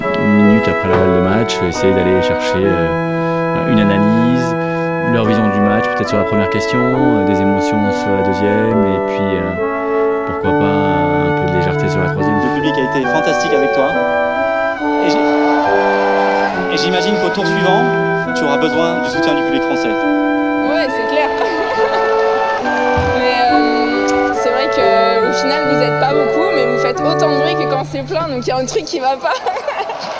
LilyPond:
<<
  \new Staff \with { instrumentName = "trumpet" } { \time 4/4 \tempo 4 = 69 e''4 fis''2 gis''4~ | gis''2 d''4 e''4 | fis''2 e''2 | fis''2 a''4 g''4~ |
g''4 fis''4 g''4 fis''4 | g''4 fis''4 g''2 | a''2 g''4 fis''4 | e''4 fis''4 e''4 d''4 | }
  \new Staff \with { instrumentName = "horn" } { \time 4/4 gis'4 cis''8 a'8 b'2~ | b'2. a'4~ | a'4 b'2 a'4~ | a'2. d''8 cis''8 |
d''8 e''8 a'4 b'4 a'4 | g'4 b'2. | a'4 cis''4 b'4 a'8 b'8 | cis''4 d''4 cis''4 a'4 | }
  \new Staff \with { instrumentName = "trombone" } { \time 4/4 e'2 dis'4 e'4~ | e'2 fis'4 e'4 | d'2. cis'4 | d'4. e'8 fis'8 e'8 fis'4 |
e'4 d'2 cis'8 dis'8 | e'4. dis'8 e'2~ | e'4 a'4 d'8 e'8 fis'8 g'8 | a'2 g'16 fis'16 g'8 fis'4 | }
  \new Staff \with { instrumentName = "tuba" } { \time 4/4 cis'8 b8 a8 fis8 b4 e4~ | e2 b4 cis'4 | d'4 b4 g4 a4 | d2 d'8 cis'8 b8 a8 |
b8 cis'8 d'4 g4 fis4 | e4 b4 e'4 d'4 | cis'4 a4 b8 cis'8 d'4 | a8 g8 fis8 d8 a4 d4 | }
>>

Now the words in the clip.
minutes après la balle de match, essayer d'aller chercher euh, une analyse, leur vision du match, peut-être sur la première question, euh, des émotions sur la deuxième, et puis euh, pourquoi pas un peu de légèreté sur la troisième. Le public a été fantastique avec toi. Et j'imagine qu'au tour suivant, tu auras besoin du soutien du public français. Ouais, c'est clair. mais euh, c'est vrai qu'au final, vous n'êtes pas beaucoup, mais vous faites autant de bruit que quand c'est plein, donc il y a un truc qui va pas.